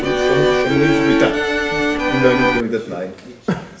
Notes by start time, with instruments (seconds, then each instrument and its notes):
0.00 cello B3, viola F#4, violin D5 G5
0.67 cello C#4, viola E4, violin A4
1.29 cello D4, viola D4, violin F#5
1.97 cello B3, violin B4 G5